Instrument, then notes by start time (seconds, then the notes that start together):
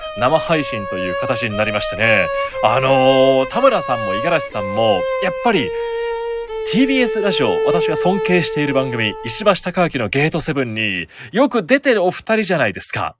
violin
0.00 D#5
0.51 C#5
1.50 D#5
2.01 C#5
2.51 C5
3.50 C#5
4.52 C5
5.52 A#4
6.47 A4